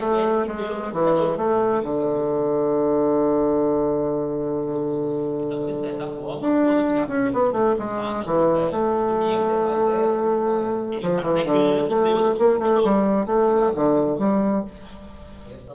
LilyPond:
\new Staff \with { instrumentName = "bassoon" } { \time 4/4 \tempo 4 = 131 a4 gis4 e4 a4 | d1~ | d1~ | d2 d'4. cis'8 |
b8 a8 gis4 e4 a4~ | a1 | f8 e8 d4 a4 ais8 a8 | g4 a4 d4 g4 | }